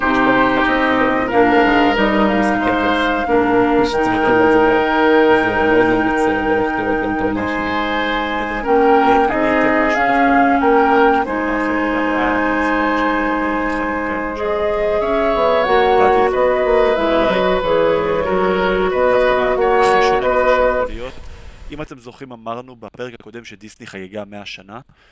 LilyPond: <<
  \new Staff \with { instrumentName = "flute" } { \time 4/4 \tempo 4 = 92 c''4 dis''4 f''4 dis''8 f''8~ | f''2 g''2~ | g''2.~ g''16 gis''8.~ | gis''4~ gis''16 g''4 dis''4 f''8.~ |
f''16 g''4 gis''2~ gis''8.~ | gis''2 dis''4 e''4 | fis''4 dis''4 e''8 dis''8 cis''4~ | cis''4 dis''4 fis''4 dis''4 | }
  \new Staff \with { instrumentName = "oboe" } { \time 4/4 g'2 ais'2 | c''4 ais'2.~ | ais'2.~ ais'16 c''8.~ | c''4~ c''16 ais'4 gis'4.~ gis'16~ |
gis'16 ais'4 c''2~ c''8.~ | c''2. cis''4~ | cis''4 b'2. | ais'4 b'4 cis''4 b'4 | }
  \new Staff \with { instrumentName = "clarinet" } { \time 4/4 dis'2 d'4 dis'4~ | dis'4 d'4 dis'2~ | dis'1~ | dis'4~ dis'16 cis'4 dis'4 cis'8.~ |
cis'4~ cis'16 dis'2~ dis'8.~ | dis'2 gis'2 | fis'2 e'8 fis'8 gis'4 | fis'1 | }
  \new Staff \with { instrumentName = "bassoon" } { \time 4/4 c4 c'4 ais8 gis8 g4 | gis4 ais4 dis2~ | dis2.~ dis16 gis8.~ | gis4~ gis16 ais4 c'4 cis'8.~ |
cis'16 ais4 gis2~ gis8.~ | gis2. cis'8 b8 | ais4 b8 ais8 gis8 fis8 e4 | fis4 b4 ais4 b4 | }
>>